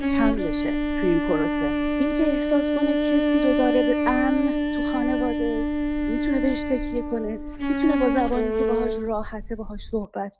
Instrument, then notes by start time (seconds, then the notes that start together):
viola
0.00 C#4
0.36 D4
7.59 C#4
8.33 A3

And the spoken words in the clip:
کم بشه تو این پروسه. اینکه احساس کنه کسی رو داره به امن تو خانواده می‌تونه بهش تکیه کنه می‌تونه با زبانی که باهاش راحته باهاش صحبت